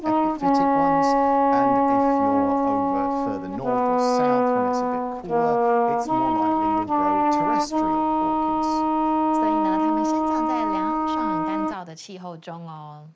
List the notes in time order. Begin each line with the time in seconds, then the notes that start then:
0.00 D#4
0.36 C#4
3.60 B3
5.26 A#3
6.05 D#4
6.85 D4
7.67 D#4